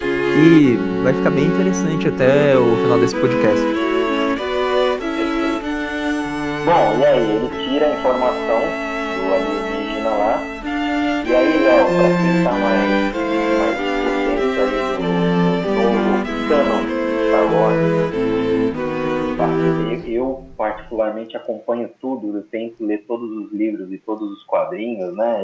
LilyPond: <<
  \new Staff \with { instrumentName = "violin" } { \time 4/4 \tempo 4 = 96 gis'4 fis'2~ fis'8 gis'8 | a'4 b'4 cis''4 d''4 | e''4 fis''2. | e''1~ |
e''4 f''4 g''4 a''4 | g''4 f''2 e''4 | d''2 e''4 c''4 | b'4 a'4 b'4 g'4 | }
  \new Staff \with { instrumentName = "violin" } { \time 4/4 f'4 cis'2. | fis'4 e'2 b'4 | a'1~ | a'1~ |
a'2 c''2 | b'4 c''4 g'2 | a'4 g'8 f'8 e'2~ | e'2 fis'4 e'4 | }
  \new Staff \with { instrumentName = "viola" } { \time 4/4 cis'4 a2~ a8 b8 | cis'4 b4 fis'8 cis'8 fis'4 | e'4 d'2. | cis'1~ |
cis'4 d'4 e'4 f'8 e'8 | d'4 e'4 d'4 c'4~ | c'4 b2~ b8 a8~ | a8 gis8 c'4 b2 | }
  \new Staff \with { instrumentName = "cello" } { \time 4/4 cis4 fis2.~ | fis4 gis4 a4 b4 | cis'4 d'4 d2 | a1~ |
a4 d'4 c'4 f4 | g4 a4 b4 c'4 | f4 g4 gis4 a4 | e4 a,4 dis4 e4 | }
>>